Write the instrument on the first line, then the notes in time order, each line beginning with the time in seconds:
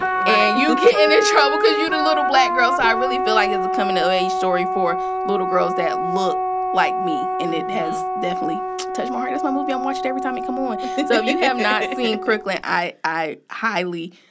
trombone
0.00 F#4
0.94 G#4
1.88 F#4
2.33 F4
2.82 F#4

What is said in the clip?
Right. and you getting in trouble because you the little black girl. So I really feel like it's a coming of age story for little girls that look like me, and it has definitely touched my heart. That's my movie. I'm watching it every time it come on. So if you have not seen Crooklyn, I I highly